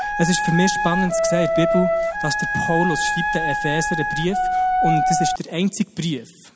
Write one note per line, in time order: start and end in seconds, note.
0.00 1.07 G#5
1.08 2.11 E5
2.11 4.25 G#5
4.30 5.36 F#5